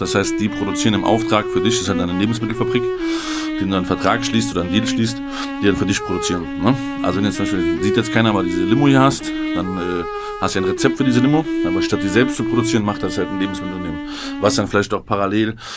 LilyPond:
\new Staff \with { instrumentName = "viola" } { \time 4/4 \tempo 4 = 131 fis'8 e'8 d'4 e'4 fis'4 | b8 cis'8 dis'16 e'16 fis'4 e'8 dis'4 | cis'2 c'4 cis'4~ | cis'4 gis'4 cis'2 |
dis'8 e'8 fis'8 dis'8 e'2 | dis'4 gis'2 fis'8 e'8 | d'4 e'4 d'4 e'4 | d'2. cis'4 | }